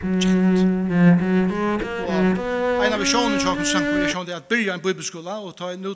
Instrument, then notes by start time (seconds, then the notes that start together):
cello
0.02 F#3
0.89 F3
1.20 F#3
1.49 G#3
1.82 A#3
2.08 F#3
2.35 B3
2.96 C#4
3.54 D4